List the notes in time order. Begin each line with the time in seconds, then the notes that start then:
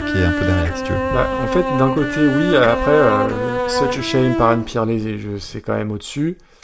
0.00 D4
0.68 C4
1.98 D4
2.66 C4
3.30 B3
3.96 E4